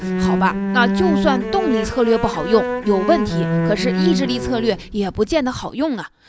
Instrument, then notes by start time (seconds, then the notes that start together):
cello
0.00 F#3
0.50 G3
1.41 A3
1.87 A#3
2.35 B3
2.83 G#3
3.29 E3
3.75 F#3
4.24 B2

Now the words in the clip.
好吧，那就算动力策略不好用，有问题，可是意志力策略也不见得好用啊。